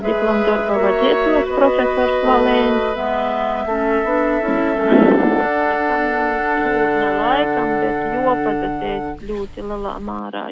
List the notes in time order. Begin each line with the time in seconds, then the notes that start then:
0.00 G#3 G#4 B4 E5
0.72 A#3 F#4 C#5
1.45 B3 B4 D#5
2.22 A3
2.94 G#3 B3 E5
3.65 A3 C#4 A4
4.04 B3 D4
4.41 C#4 E4
4.74 A3 C#4
5.13 D4 F#5
6.59 D3